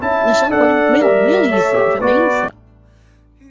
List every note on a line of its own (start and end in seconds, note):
0.00 0.51 C#4
0.00 0.50 E4
0.00 0.50 E5
0.00 0.51 A5
0.50 0.99 D4
0.50 0.99 A4
0.50 1.48 D5
0.50 1.01 F#5
0.99 1.49 G3
0.99 1.49 A#4
0.99 2.01 E5
1.48 2.00 A3
1.48 1.74 A4
1.48 1.98 C#5
1.74 1.99 G4
1.98 2.49 B3
1.98 2.49 F#4
1.98 2.48 B4
1.98 2.49 D5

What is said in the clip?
那生活就没有没有意思了，觉得没意思了，